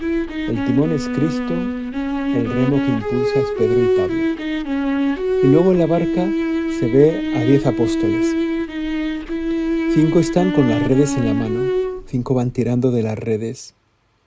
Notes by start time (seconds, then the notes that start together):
0.00 E4
0.29 D#4
0.54 C#4
0.84 B3
1.92 C#4
2.45 B3
2.71 C#4
3.00 G#4
3.55 F#4
4.08 E4
4.37 D#4
4.65 C#4
5.16 F#4
5.74 E4
7.07 D#4
7.62 E4
8.68 D#4
9.29 E4
10.36 D4
10.90 C#4
11.44 F#4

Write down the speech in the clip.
El timón es Cristo, el remo que impulsa es Pedro y Pablo. Y luego en la barca se ve a diez apóstoles. Cinco están con las redes en la mano, cinco van tirando de las redes,